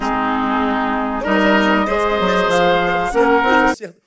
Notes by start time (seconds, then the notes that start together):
0.00 G#3 C4 D#4 G#4
1.23 G3 D#4 A#4 D#5
1.85 G#3 G#4 C5
2.19 F#3
2.47 F3 F5
3.10 A#3 C#4 A#4 F#5
3.42 C4 D#4